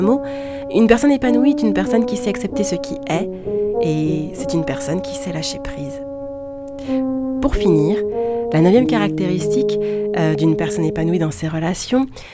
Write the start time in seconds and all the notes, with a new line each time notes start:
0.00 C#4
1.24 D4
1.84 B3
2.52 C#4
3.12 F#3
3.45 G#3
3.73 A#3
4.06 F#3
4.37 C#4
6.86 C4
7.53 G#3
8.11 A#3
8.76 D#3
9.38 G#3